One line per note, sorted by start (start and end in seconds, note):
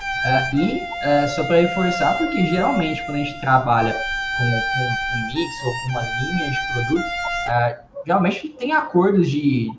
0.00 0.54 G5
0.56 3.76 F5
3.76 5.35 G5
5.35 5.88 A#5
5.88 6.95 G5
6.95 7.48 F5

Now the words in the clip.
Uh, e uh, só para reforçar, porque geralmente quando a gente trabalha com, com, um mix ou com uma linha de produto, uh, geralmente tem acordos de,